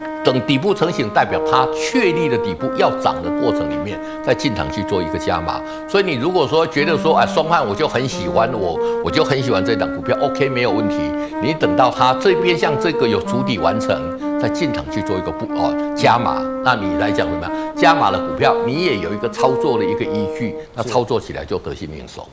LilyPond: \new Staff \with { instrumentName = "bassoon" } { \time 4/4 \tempo 4 = 93 dis'4 gis4 dis4 ais4 | c'4 d'4 dis'2~ | dis'2~ dis'8 g4 gis8~ | gis8 f4 ais8 c'8 cis'4 c'8~ |
c'8 d'4 dis'8 d'8 c'8 ais8 a8 | ais8 g8 c'4 d'4 dis'4 | d'4 c'4 d'4 dis'8 d'8 | c'8 ais8 gis4 ais4 dis4 | }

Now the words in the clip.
等底部成型，代表它确立的底部要涨的过程里面，再进场去做一个加码。所以你如果说觉得说，哎，双汉我就很喜欢我，我就很喜欢这档股票，OK 没有问题。你等到它这边像这个有主底完成，再进场去做一个不哦加码，那你来讲怎么样？加码的股票你也有一个操作的一个依据，那操作起来就得心应手。